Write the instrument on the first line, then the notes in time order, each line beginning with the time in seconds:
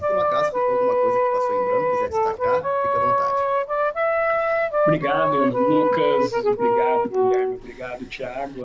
saxophone
0.00 D5
0.51 B4
2.09 A4
2.38 B4
2.61 C#5
3.67 D5
3.94 E5
4.70 D5
4.99 C#5
5.51 B4
6.31 A#4
6.42 G#4
6.56 A#4
7.08 F#4